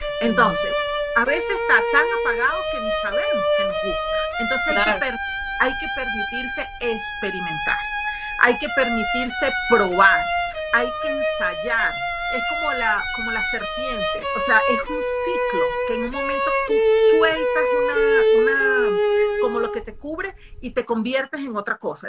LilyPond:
\new Staff \with { instrumentName = "violin" } { \time 4/4 \tempo 4 = 97 d''2 ais'2 | dis''4 d''4 dis''4 f''4 | g''2. gis''4~ | gis''2 f''4 fis''4 |
f''4 dis''2 f''4~ | f''4 fis''4 dis''4 cis''4 | b'2 cis''4 a'4 | b'4 a'4 gis'2 | }